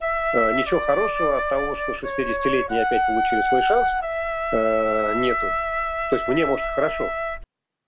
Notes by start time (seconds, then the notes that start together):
0.00 E5
0.65 D5
2.02 C#5
2.68 F#5
4.01 E5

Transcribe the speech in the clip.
Ничего хорошего от того, что 60-летние опять получили свой шанс, нету. То есть мне, может, хорошо,